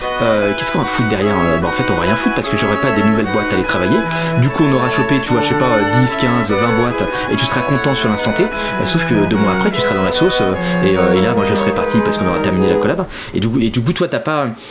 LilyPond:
<<
  \new Staff \with { instrumentName = "violin" } { \time 4/4 \tempo 4 = 148 dis''4 gis''4 fis''4 e''4 | fis''4 gis''4 e''2 | fis''4 gis''2 a''4~ | a''4 fis''2 e''4 |
fis''4 gis''2 fis''4~ | fis''4 gis''2 fis''4 | e''4 dis''4 cis''2 | dis''8 cis''8 b'4 ais'4 gis'4 | }
  \new Staff \with { instrumentName = "oboe" } { \time 4/4 b'2. cis''4 | b'2 cis''2 | b'2. cis''4~ | cis''4 a'2. |
d''8 cis''8 b'4 cis''2 | b'2. ais'4 | b'4 fis'4 gis'4 fis'8 e'8 | dis'1 | }
  \new Staff \with { instrumentName = "trombone" } { \time 4/4 fis'4 e'4 fis'4 gis'4 | fis'4 e'8 fis'8 gis'4 a'4 | fis'4 e'2.~ | e'4 d'2 e'4 |
b'8 a'8 gis'8 fis'8 e'2 | dis'4 e'4. dis'8 cis'4 | b2. ais4~ | ais4. gis4 g8 b4 | }
  \new Staff \with { instrumentName = "cello" } { \time 4/4 b4 e'4 dis'4 cis'4 | dis'4 e'4 cis'2 | dis'4 e'4 e4 a4~ | a4 d4 d'4 cis'4 |
b4 e'8 dis'8 cis'8 b8 a4 | b8 a8 gis8 fis8 e4 fis4 | gis8 ais8 b4 f4 fis4 | g4 gis4 dis4 gis,4 | }
>>